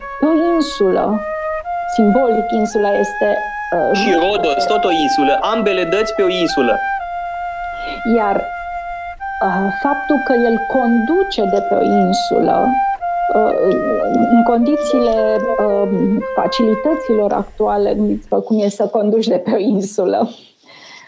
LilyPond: \new Staff \with { instrumentName = "flute" } { \time 4/4 \tempo 4 = 111 cis''2 dis''4 f''4~ | f''4 gis''2 g''4 | f''4 g''4 e''2 | g''4 f''2.~ |
f''4 g''2.~ | g''4 f''2 g''4 | f''4 dis''4 f''4 d''4 | c''4 ais'4 c''2 | }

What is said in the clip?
pe o insulă, simbolic insula este... Uh, și Rodos, tot o insulă, ambele dăți pe o insulă. Iar uh, faptul că el conduce de pe o insulă, în condițiile facilităților actuale, gândiți-vă cum e să conduci de pe o insulă, Uh,